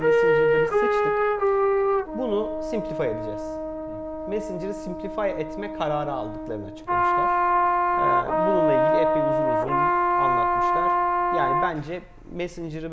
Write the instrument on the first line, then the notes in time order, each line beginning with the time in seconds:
trombone
0.00 A#4
0.70 G#4
1.39 G4
2.05 D#4
6.87 F4
8.28 D#4
9.67 F4